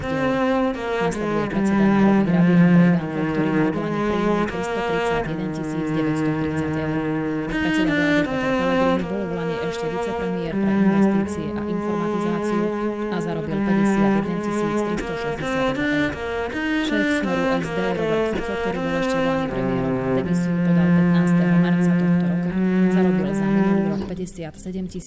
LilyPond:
\new Staff \with { instrumentName = "cello" } { \time 4/4 \tempo 4 = 80 c'4 ais8 gis8 g4 f4 | dis4 gis4 ais4 dis4~ | dis2 dis'8 d'8 c'4 | ais2 g4 gis4~ |
gis2 g4 gis4 | ais8 c'8 d'8 ais8 dis'8 d'8 c'8 ais8 | a8 ais8 c'4 c4 f4~ | f2 fis4 g4 | }